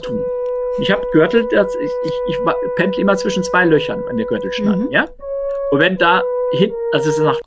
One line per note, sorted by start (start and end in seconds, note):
0.00 5.19 B4
5.19 5.93 C#5
5.96 6.69 B4
6.69 7.42 A#4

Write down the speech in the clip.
tun. Und ich habe Gürtel, das, ich, ich, ich pendle immer zwischen zwei Löchern, wenn der Gürtel schnallt, mhm. ja. Und wenn da hin, also es nach,